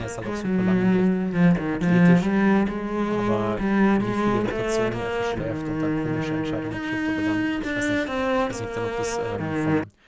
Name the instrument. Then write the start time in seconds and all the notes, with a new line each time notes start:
cello
0.00 A#3
0.24 G#3
0.43 F#3
1.32 F3
1.58 D#3
1.80 F3
2.22 G3
2.68 G#3
3.59 G3
4.01 G#3
4.51 A3
4.92 A#3
5.38 D#3
6.71 D#4
7.63 D4
8.07 C4
8.50 A#3
9.39 D#3